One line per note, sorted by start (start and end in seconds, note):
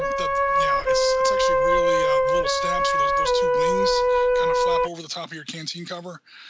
0.00 0.81 C#5
0.85 2.43 C5
2.43 3.24 C#5
3.24 4.86 B4